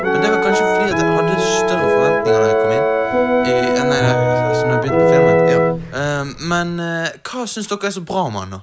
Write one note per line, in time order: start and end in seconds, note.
0.00 0.88 F#3
0.00 0.47 C#4
0.00 0.89 A4
0.00 0.90 F#5
0.49 0.89 D#4
0.89 1.32 E3
0.89 3.98 E4
0.89 1.34 G#4
0.89 2.23 G#5
1.32 1.76 F#3
1.32 1.78 A4
1.78 2.21 G#3
1.78 2.22 B4
2.21 3.09 A3
2.21 3.11 C#5
2.21 4.86 F#5
3.11 3.99 B3
3.11 4.44 B4
3.98 4.87 B2
3.98 4.86 D#4
4.44 4.87 A4
4.86 5.77 E3
4.86 5.77 B3
4.86 5.76 G#4
4.86 5.74 E5